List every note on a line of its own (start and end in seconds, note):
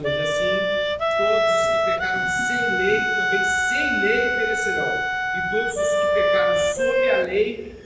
0.03 0.99 D5
0.99 1.99 E5
1.99 5.74 F#5
5.75 6.75 D5
6.76 7.25 C5